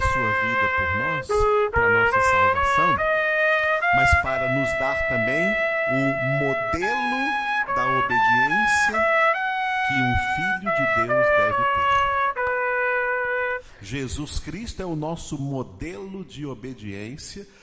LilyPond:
\new Staff \with { instrumentName = "trumpet" } { \time 4/4 \tempo 4 = 141 c''2. gis'4 | ais'4 c''4 cis''4 dis''4~ | dis''4 f''4 e''2~ | e''1 |
gis''2 cis''4 a''4 | gis''4 e''4 fis''2~ | fis''4 e''4 d''4 cis''4~ | cis''4 b'2. | }